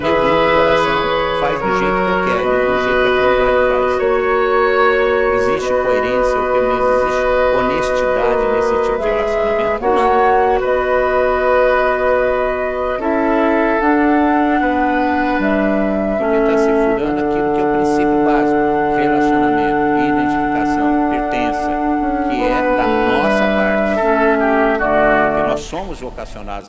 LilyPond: <<
  \new Staff \with { instrumentName = "flute" } { \time 4/4 \tempo 4 = 75 e''4 cis''2 dis''4~ | dis''4 cis''2 dis''4~ | dis''2.~ dis''16 e''8.~ | e''16 fis''4 dis''2~ dis''8.~ |
dis''16 e''4 fis''2 e''8.~ | e''4~ e''16 fis''2~ fis''8.~ | fis''1~ | fis''4 e''2 d''4 | }
  \new Staff \with { instrumentName = "oboe" } { \time 4/4 b'2 ais'4 b'4~ | b'4 cis''2 b'4~ | b'1~ | b'16 cis''4 b'2~ b'8.~ |
b'16 a'2 b'4.~ b'16~ | b'16 a'2.~ a'8.~ | a'1 | b'2 a'8 g'8 fis'4 | }
  \new Staff \with { instrumentName = "clarinet" } { \time 4/4 gis'2 fis'2~ | fis'1~ | fis'2.~ fis'16 gis'8.~ | gis'16 fis'2.~ fis'8.~ |
fis'16 e'4 d'2~ d'8.~ | d'16 cis'4 d'2~ d'8.~ | d'1~ | d'2 cis'4 a4 | }
  \new Staff \with { instrumentName = "bassoon" } { \time 4/4 e2 fis4 b,4 | b4 ais2 b4~ | b2~ b16 ais4 gis8.~ | gis16 ais4 b2~ b8.~ |
b16 cis'4 d'4 b4 g8.~ | g16 a4 d2~ d8.~ | d2 d'4. cis'8 | b8 a8 g4 a4 d4 | }
>>